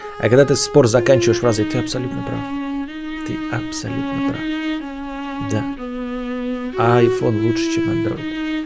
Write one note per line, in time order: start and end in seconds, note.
0.00 0.95 G#4
0.95 1.42 F4
1.42 1.90 D#4
1.94 2.87 C#4
2.87 3.83 D#4
3.86 4.33 C#4
4.33 4.80 D#4
4.80 5.76 C#4
5.77 6.73 B3
6.73 7.19 F#4
7.19 8.15 E4
8.17 8.65 D#4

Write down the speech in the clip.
А когда ты спор заканчиваешь фразой «ты абсолютно прав». Ты абсолютно прав. Да. А iPhone лучше, чем Android.